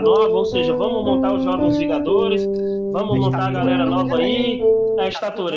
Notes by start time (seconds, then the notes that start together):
0.00 A3
0.52 B3
1.04 C4
1.58 D4
2.06 G3
3.10 C3
3.60 C4
4.11 B3
4.59 A3